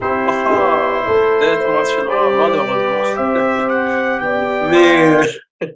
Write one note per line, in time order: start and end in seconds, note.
0.00 0.54 C4
0.00 2.07 E4
0.00 1.05 G4
0.00 2.09 C5
0.54 1.07 B3
1.05 2.13 A3
1.05 1.56 A4
1.56 2.62 C5
2.07 3.18 G3
2.07 4.70 G4
2.07 3.14 D5
2.65 3.16 B4
3.16 4.20 C4
3.16 4.21 C5
3.16 3.68 E5
3.69 4.20 F#5
4.20 5.25 B3
4.20 5.25 D5
4.20 5.25 G5
4.73 5.25 F4